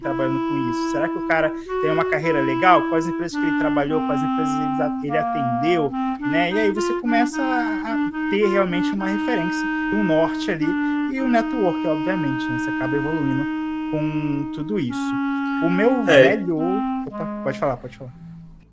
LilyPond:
\new Staff \with { instrumentName = "clarinet" } { \time 4/4 \tempo 4 = 109 e'2. fis'4 | e'2 d'4 c'4~ | c'4~ c'16 ais4. c'8 d'8 dis'16~ | dis'16 f'8 d'8 dis'4 d'8 dis'8 f'8 d'16~ |
d'16 dis'2. d'8.~ | d'16 dis'2.~ dis'8.~ | dis'2. cis'4~ | cis'2 c'4 gis4 | }